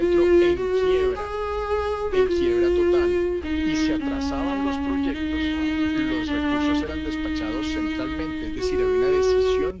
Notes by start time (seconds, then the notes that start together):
0.00 F4
0.56 F#4
1.15 G#4
2.12 F#4
2.27 F4
3.43 D#4
4.00 C#4
5.14 D#4
6.27 D4
6.88 D#4
8.58 F#4